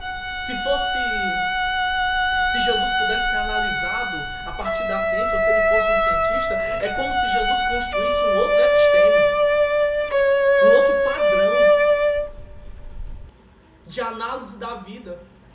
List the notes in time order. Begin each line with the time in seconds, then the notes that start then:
0.00 F#5
4.64 E5
6.83 F#5
7.92 D5
10.11 C#5
11.17 D5